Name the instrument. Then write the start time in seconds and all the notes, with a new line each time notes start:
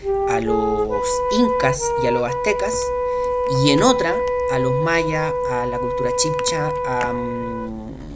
saxophone
0.00 G4
0.41 G#4
0.88 B4
1.76 A#4
2.25 B4